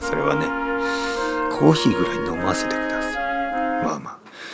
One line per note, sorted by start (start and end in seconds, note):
0.00 2.32 A#3
0.00 1.17 C#4
0.00 1.54 F4
0.00 1.15 A#4
1.15 1.56 D#4
1.15 1.54 C5
1.54 2.34 F4
1.54 2.31 A#4
1.54 2.33 C#5
2.31 3.13 C4
2.31 3.13 D#4
2.31 3.87 G#4
2.31 3.11 D#5
3.13 3.50 C#4
3.13 3.88 F5
3.50 3.88 C4
3.50 3.88 D#4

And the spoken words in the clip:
それはね。コーヒーぐらい飲ませてください。まあまあ。